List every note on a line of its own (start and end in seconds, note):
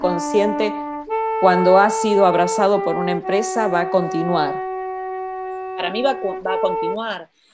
0.00 1.07 D4
1.07 2.68 A4
2.68 3.19 G4
3.19 6.41 F#4
6.44 6.96 A4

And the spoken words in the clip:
consciente, cuando ha sido abrazado por una empresa, va a continuar? Para mí va, va a continuar.